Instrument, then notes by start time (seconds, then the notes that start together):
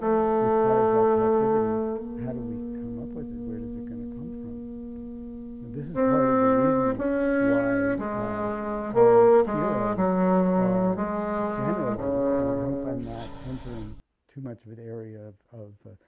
bassoon
0.00 A3
1.98 A#3
5.94 C4
6.97 C#4
7.99 G#3
8.94 A#3
9.46 G#3
9.96 F#3
10.95 G#3
11.97 C#3